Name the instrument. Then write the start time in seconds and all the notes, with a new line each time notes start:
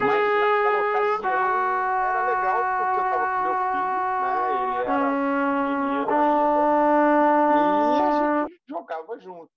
trombone
0.00 G#4
1.23 F#4
4.86 C#4
6.09 D4